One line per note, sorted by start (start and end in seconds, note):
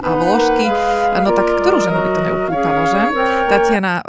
0.00 0.33 B3
0.00 0.62 D#4
0.00 1.26 B4
0.00 0.64 F#5
0.34 0.65 A#3
0.64 1.26 G#3
0.64 1.25 G#4
0.64 1.25 F5
1.25 1.57 A#3
1.25 1.87 F4
1.25 2.51 A#4
1.25 1.88 D5
1.58 1.88 G#3
1.88 2.50 F#3
1.88 2.52 F#4
1.88 2.48 D#5
2.48 3.12 C#4
2.48 3.11 G#4
2.48 3.76 C#5
2.48 3.11 F5
3.11 3.45 C4
3.11 3.74 A#4
3.11 3.76 G5
3.45 3.76 A#3